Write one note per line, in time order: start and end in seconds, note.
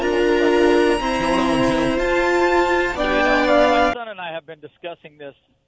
0.00 0.99 D4
0.00 0.98 F4
0.00 0.99 A#4
0.00 1.98 A#5
0.99 1.97 C4
0.99 1.98 E4
0.99 2.95 C5
1.97 2.95 F4
1.97 2.94 F4
1.97 2.97 A5
2.94 3.92 B3
2.94 3.93 D4
2.94 3.93 D5
2.94 3.47 G5
3.47 3.93 F5